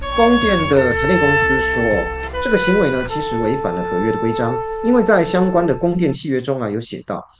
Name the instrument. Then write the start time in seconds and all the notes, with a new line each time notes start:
oboe
0.01 C#5
0.76 A4
2.33 B4
3.09 A4